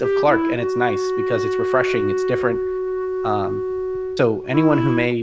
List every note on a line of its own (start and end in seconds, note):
0.00 0.26 G4
0.26 0.54 E4
0.55 4.50 F#4
4.50 5.07 E4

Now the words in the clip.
of Clark, and it's nice because it's refreshing. It's different. Um, so anyone who may